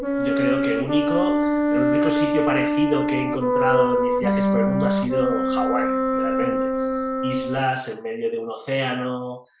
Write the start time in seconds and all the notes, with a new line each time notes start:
0.00 C#4
0.86 D4
3.38 B3
4.21 G3
5.08 C4